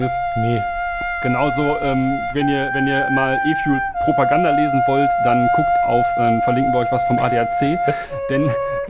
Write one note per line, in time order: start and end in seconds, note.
0.00 2.35 F5
2.39 3.93 G5
3.93 8.07 F5
8.07 8.86 C#5